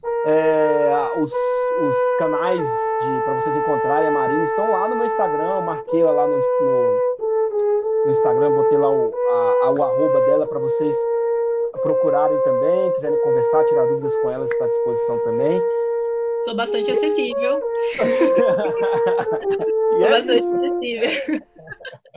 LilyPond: \new Staff \with { instrumentName = "horn" } { \time 4/4 \tempo 4 = 92 ais'2 b'2 | a'1~ | a'4 b'2 a'8 gis'8 | a'2 b'4 c''4 |
ais'2 c''2 | ais'4. a'8 ais'2~ | ais'4. gis'4 cis''8 ais'8 c''8~ | c''8 ais'4 a'16 g'16 a'4 f'4 | }